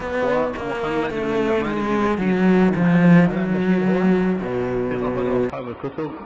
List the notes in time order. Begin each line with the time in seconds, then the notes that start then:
0.00 B3
0.56 A#3
1.10 A3
1.65 G#3
2.17 F#3
2.75 F3
3.29 F#3
4.41 B2